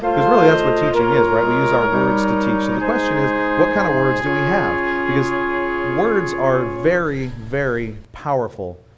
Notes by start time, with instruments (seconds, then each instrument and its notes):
0.00 bassoon A3, clarinet F4, oboe C5, flute F5
0.48 flute D#5
0.92 bassoon A#3, oboe A#4, flute C#5
1.41 bassoon G#3
1.87 bassoon G3, clarinet D#4
2.79 bassoon G#3, oboe G#4, flute C5
3.74 bassoon G#2
4.22 bassoon C#3, clarinet F4, flute C#5